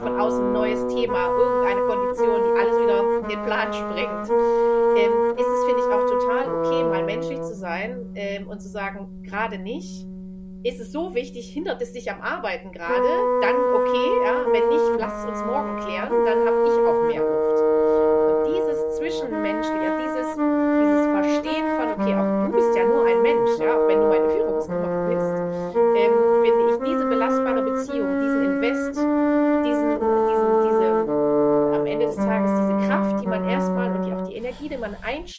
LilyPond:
\new Staff \with { instrumentName = "bassoon" } { \time 4/4 \tempo 4 = 56 b,4 b4 ais4 gis4 | ais4 b4 e4 fis4~ | fis1 | b4. ais8 gis4 ais4 |
dis2 dis'4 d'4 | dis'8 g8 ais4 dis4 f4 | ais4 c'4 cis'4 d'4 | a4 d4 g4 fis4 | }